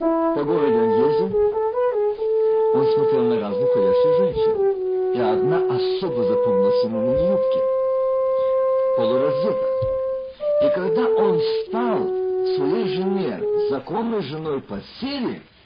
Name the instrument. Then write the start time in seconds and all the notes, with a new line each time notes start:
horn
0.00 E4
0.44 A4
1.30 G#4
1.52 A4
1.73 B4
1.92 G#4
2.17 A4
3.47 B4
4.33 A4
4.54 G4
4.73 F#4
6.04 B4
6.91 C5
10.39 D5
10.81 A4
11.67 F#4
13.37 G#4